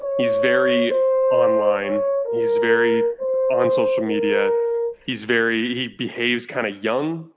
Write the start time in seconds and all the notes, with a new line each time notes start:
0.00 C#5
0.89 C5
1.80 C#5
2.25 A#4
3.18 C5
4.06 A#4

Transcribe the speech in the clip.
he's very online. He's very on social media. He's very he behaves kind of young.